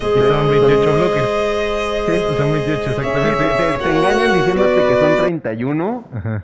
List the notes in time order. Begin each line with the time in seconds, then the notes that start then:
0.00 G#3 G#4 C5 D#5
3.01 C#4 C#5 E5
3.80 A#3 F#4 F#5
4.54 B3 B4 D5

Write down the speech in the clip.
Y son 28 son- bloques. Sí. Son 28 Sí, exactamente. te, te- te engañan diciéndote que son 31, Ajá.